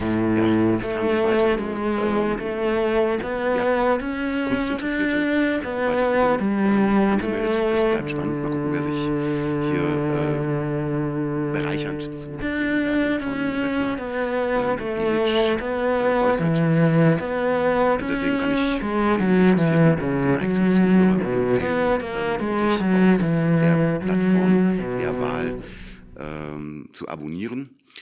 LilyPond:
\new Staff \with { instrumentName = "cello" } { \time 4/4 \tempo 4 = 75 a,4 a4 gis4 a4 | b4 cis'4 d'4 b4 | g4 a4 d2~ | d2.~ d8 d'8~ |
d'8 cis'4 b4 a4 b8~ | b8 e4 b4 cis'4 gis8 | fis8 e8 cis8 fis4 b,8 b8 ais8 | gis8 fis8 e4 fis4 b,4 | }